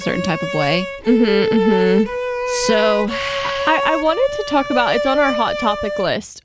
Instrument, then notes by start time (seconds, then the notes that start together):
violin
0.00 C#5
1.04 A4
2.05 B4
3.08 C#5
4.04 D5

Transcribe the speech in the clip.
certain type of way. Mm-hmm, mm-hmm. So, I, I wanted to talk about. It's on our hot topic list.